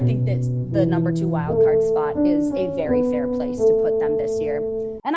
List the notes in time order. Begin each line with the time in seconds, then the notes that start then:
0.00 B2
0.72 E3
1.48 A3
2.15 D4
2.50 C#4
2.87 B3
3.57 A3